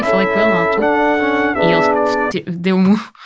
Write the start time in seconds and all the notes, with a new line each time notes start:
0.00 C#4 E4 A4 E5
0.78 D4 F#5
1.19 C#4
1.55 B3 D4 G#4 E5
1.95 D5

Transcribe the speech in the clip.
E falei com ele na altura. E ele deu-me